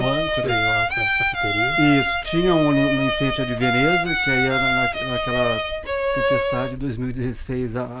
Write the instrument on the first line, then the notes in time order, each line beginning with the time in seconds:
violin
0.00 D#5
0.48 F5
0.90 G5
1.33 F5
2.24 D#5
3.60 F5
4.05 F#5
4.49 F5
4.93 D#5
5.86 C#5